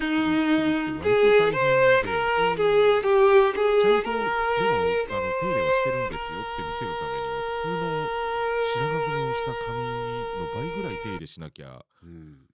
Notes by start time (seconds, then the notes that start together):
0.00 D#4
1.03 G#4
1.53 C5
2.05 A#4
2.57 G#4
3.03 G4
3.56 G#4
4.04 A#4
5.08 C5
6.11 A#4